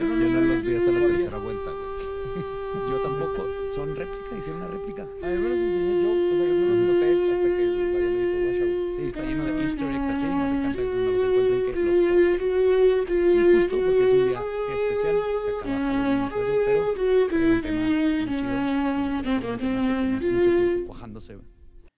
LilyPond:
\new Staff \with { instrumentName = "viola" } { \time 4/4 \tempo 4 = 92 e'4 f'4 g'2~ | g'1 | f'1~ | f'2 dis'4 cis'4~ |
cis'8 fis'4. f'4 fis'4 | f'4 fis'4 gis'2 | cis'4 gis'4 fis'8 e'8 dis'4 | cis'4. c'16 ais16 c'4 f'4 | }